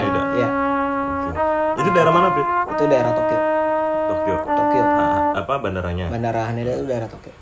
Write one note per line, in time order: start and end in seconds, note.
0.01 1.35 C#4
1.35 1.77 D#4
1.77 2.67 F4
2.68 4.46 D#4
4.46 5.36 D4